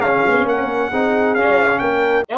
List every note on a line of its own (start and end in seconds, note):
0.00 0.23 C#4
0.00 0.91 C#4
0.00 0.46 G#4
0.00 0.45 F5
0.28 0.45 B3
0.45 0.89 A#3
0.45 0.89 A#4
0.45 1.34 F#5
0.89 1.35 C4
0.89 1.37 D#4
0.89 1.79 G#4
1.34 1.80 C#4
1.34 2.24 C#4
1.34 1.78 F5
1.78 2.24 A#3
1.78 2.24 A#4
1.78 2.23 G5